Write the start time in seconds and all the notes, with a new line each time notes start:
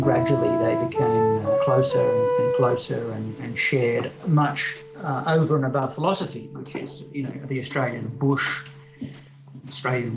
0.01 E4
0.93 A4
1.44 C#5
1.89 B4
2.84 A4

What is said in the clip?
gradually they became uh, closer and, closer and, and, shared much uh, over and above philosophy, which is, you know, the Australian bush Australian